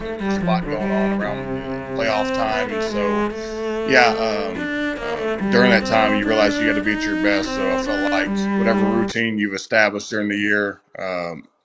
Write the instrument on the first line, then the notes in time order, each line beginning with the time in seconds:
cello
0.00 A3
0.20 G3
0.41 F3
0.65 D3
0.79 G3
1.24 C3
2.07 C4
2.49 B3
2.69 A3
2.90 G#3
3.30 A3
4.56 D4
4.96 A#3
5.17 A3
5.39 G3
5.81 C4
6.23 D4
6.84 D#4
7.45 C4
7.85 D4
8.26 G3